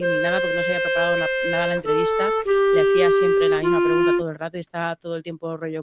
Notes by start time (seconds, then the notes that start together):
0.00 C5
1.83 A4
2.45 G4
3.61 F4